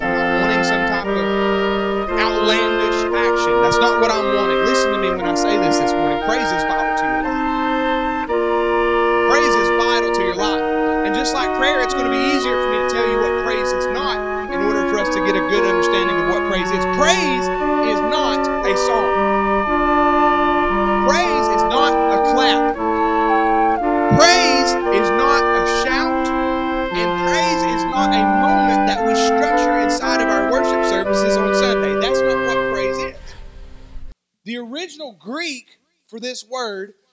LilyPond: <<
  \new Staff \with { instrumentName = "flute" } { \time 4/4 \tempo 4 = 58 f''4 dis''2 d''4 | dis''4 f''4 g''4 a''4 | ais''2 fis''2 | gis''1 |
a''2 ais''4 a''4 | ais''8 a''8 g''4 a''8 g''8 f''4 | g''2 a''4 g''4 | f''4 e''4 d''4 c''4 | }
  \new Staff \with { instrumentName = "oboe" } { \time 4/4 a'4 ais'4 c''4 ais'4 | c''4 ais'2 c''4 | d''2 dis''2~ | dis''2 cis''2~ |
cis''4 d''2.~ | d''2 cis''4 a'4 | d''4 c''2~ c''8 b'8 | a'4 g'8 a'8 b'4 c''4 | }
  \new Staff \with { instrumentName = "clarinet" } { \time 4/4 c'4 g'4 f'2 | g'4 f'4 dis'2 | f'2 dis'4 fis'4~ | fis'2 f'8 dis'8 f'4 |
fis'2 g'4 f'4~ | f'4 e'8 d'8 e'4 f'4~ | f'4 e'4 f'8 e'8 d'4 | c'8 d'8 e'8 f'8 g'2 | }
  \new Staff \with { instrumentName = "bassoon" } { \time 4/4 f4 g4 a4 ais4 | c'4 d'4 dis'4 c'4 | ais2 dis4 dis'8 cis'8 | b8 ais8 b8 gis8 cis'8 b8 ais8 gis8 |
fis4 d'8 cis'8 b8 g8 d'4 | g8 a8 ais4 a4 d'8 c'8 | ais4 c'4 f4 g4 | a8 b8 c'4 g4 c4 | }
>>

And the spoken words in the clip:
I'm not wanting some type of outlandish action. That's not what I'm wanting. Listen to me when I say this this morning. Praise is vital to your life. Praise is vital to your life. And just like prayer, it's going to be easier for me to tell you what praise is not in order for us to get a good understanding of what praise is. Praise is not a song. Praise is not a clap. Praise is not a shout. And praise is not a moment that we structure inside of our worship services on Sunday. That's not what praise is. The original Greek for this word